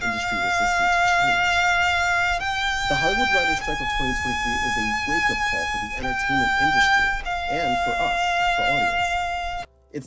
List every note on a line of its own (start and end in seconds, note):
0.00 2.39 F5
2.39 3.59 G5
3.60 6.00 G#5
6.02 7.22 G5
7.24 9.64 F5